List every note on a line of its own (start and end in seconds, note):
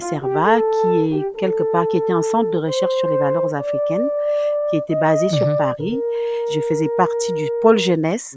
0.00 0.21 F4
0.22 0.43 G4
0.43 1.09 A4
1.11 1.33 G4
1.34 2.65 A4
2.65 3.54 C5
3.57 4.89 D5
4.89 5.33 D#5
5.33 5.77 D5
5.79 7.99 A#4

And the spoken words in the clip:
Serva, qui est quelque part, qui était un centre de recherche sur les valeurs africaines, qui était basée sur Mmh Paris. Je faisais partie du pôle jeunesse.